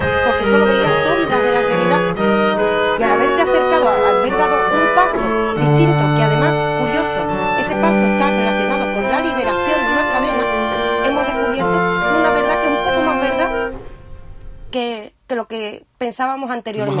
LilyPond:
<<
  \new Staff \with { instrumentName = "oboe" } { \time 4/4 \tempo 4 = 140 dis''1 | cis''4 dis''4 b'4 cis''4 | dis''4 e''4 d''2 | cis''4 fis''2.~ |
fis''4 a''4 g''2~ | g''2 a''2 | g''2. f''4~ | f''4 g''2. | }
  \new Staff \with { instrumentName = "clarinet" } { \time 4/4 c''4 ais'8 c''8 cis''4 b'4~ | b'4 ais'4 gis'4 fis'4~ | fis'4 gis'4 a'4 b'4 | a'1~ |
a'2 b'2~ | b'4 c''2 d''4~ | d''2 c''8 ais'8 a'4 | d''2 c''4. ais'8 | }
  \new Staff \with { instrumentName = "trombone" } { \time 4/4 gis'4 ais'4 gis'8 g'8 gis'4~ | gis'4 dis'2 cis'4 | b2 fis'4 e'4~ | e'4 d'2.~ |
d'1~ | d'4 e'4 f'2~ | f'2 e'4 f'4~ | f'2. e'4 | }
  \new Staff \with { instrumentName = "double bass" } { \time 4/4 gis4 g4 dis4 gis4 | f4 g4 gis4 ais4 | b4 gis4 fis4 gis4 | a4 d2. |
d'4 fis4 g2~ | g4 c'4 f'8 e'8 d'8 c'8 | ais8 a8 ais4 c'4 f4 | ais2 c'2 | }
>>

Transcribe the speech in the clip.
porque solo veías sombras de la realidad, y al haberte acercado, al haber dado un paso distinto, que además, curioso, ese paso está relacionado con la liberación de unas cadenas, hemos descubierto una verdad que es un poco más verdad que, lo que pensábamos anteriormente.